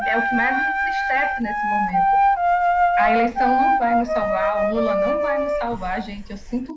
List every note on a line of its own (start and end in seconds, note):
0.00 1.42 G5
1.43 1.90 G#5
1.92 2.35 G5
2.35 3.30 F5
3.35 3.80 G5
3.80 4.04 F5
4.06 4.74 D#5
4.74 5.69 D5